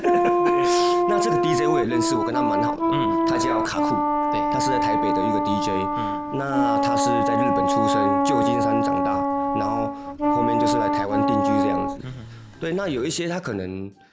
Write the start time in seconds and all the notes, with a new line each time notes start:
0.00 F4
1.85 E4
2.30 D4
2.75 E4
3.70 D4
6.44 C#4
10.15 D4
11.06 C#4